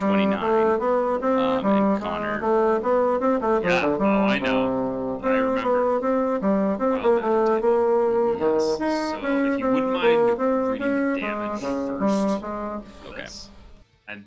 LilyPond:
\new Staff \with { instrumentName = "bassoon" } { \time 4/4 \tempo 4 = 150 g4 a4 b4 c'4 | g4 gis4 a4 b4 | c'8 a8 f8 d8 g4 c4~ | c4 c'4 b4 c'4 |
g4 c'8 ais8 a4 ais4~ | ais4 dis4 dis'4 cis'4 | c'4 ais4 c'4 cis'4 | gis4 cis4 g4 gis4 | }